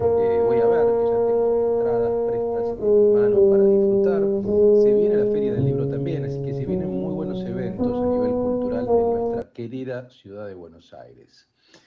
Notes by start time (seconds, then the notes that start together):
0.00 A#3
2.80 G#3
3.32 G3
4.46 G#3
5.58 C#3
6.67 F#3
7.78 B3
8.86 A#3